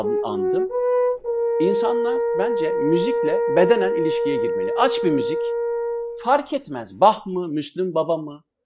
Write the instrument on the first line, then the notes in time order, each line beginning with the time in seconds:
horn
0.00 G#4
0.25 F#4
0.69 B4
1.24 A#4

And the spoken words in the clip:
andım. İnsanlar bence müzikle bedenen ilişkiye girmeli. Aç bir müzik. Fark etmez. Bah mı, Müslüm Baba mı?